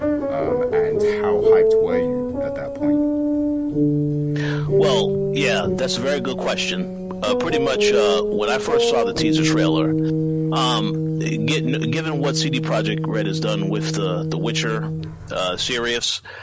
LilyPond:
\new Staff \with { instrumentName = "tuba" } { \time 4/4 \tempo 4 = 128 d'8 cis'8 b8 a8 gis4 a4 | b4 cis'4 d'2 | d2 g2 | fis2.~ fis8 b8 |
ais8 gis2 ais4 dis8~ | dis1~ | dis1~ | dis1 | }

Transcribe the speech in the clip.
Um, and how hyped were you at that point? Well, yeah, that's a very good question. Uh, pretty much uh, when I first saw the teaser trailer, um, get, given what CD Projekt Red has done with the the Witcher uh, series,